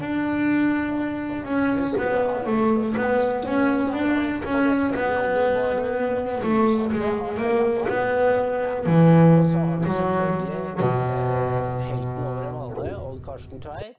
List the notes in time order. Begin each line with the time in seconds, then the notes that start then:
0.00 D4
1.44 C#4
1.98 B3
2.46 A3
2.96 B3
3.46 C#4
3.92 D4
4.44 C#4
4.94 B3
6.42 A3
6.92 G#3
7.37 A#3
7.88 B3
8.86 E3
9.85 F#3
10.80 B2